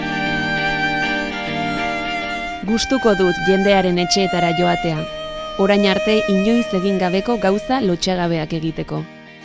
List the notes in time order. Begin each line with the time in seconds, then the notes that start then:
0.00 G5
1.32 F5
2.67 G5
3.96 F5
4.95 D#5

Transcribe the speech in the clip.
Gustuko dut jendearen etxeetara joatea. Orain arte inoiz egin gabeko gauza lotxagabeak egiteko.